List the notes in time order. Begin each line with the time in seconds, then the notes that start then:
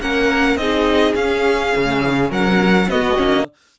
0.00 A#3 C#4 A#4 F#5
0.55 C4 D#4 G#4 D#5
1.15 C#4 F5
1.76 C#3
2.30 F#3 A#4 F#5
2.89 B3 F#4 D#5
3.16 A#3 C#4